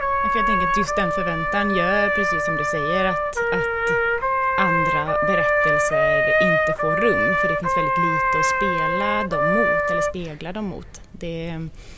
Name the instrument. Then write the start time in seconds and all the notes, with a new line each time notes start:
trumpet
0.00 C#5
0.87 D5
3.35 A#4
4.21 C5
5.06 D5
5.90 D#5
6.78 D5
7.63 C5
9.30 D5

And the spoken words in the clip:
För jag tänker att just den förväntan gör, precis som du säger, att, att andra berättelser inte får rum för det finns väldigt lite att spela dem mot eller spegla dem mot. Det,